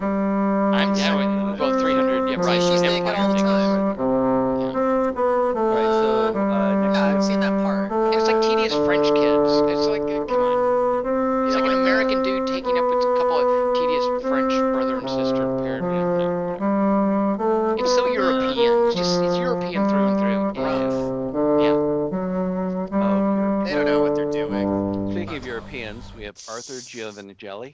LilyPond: \new Staff \with { instrumentName = "bassoon" } { \time 4/4 \tempo 4 = 76 g2 c'4 f4 | g4 c4 c'8 b8 a4 | g2 a4 d4~ | d4 b4 c'2 |
b2 c'4 c4 | f4 g4 a8 b8 c'8 ais8 | f4 g4 c4 d4 | fis4 g4 d4 g,4 | }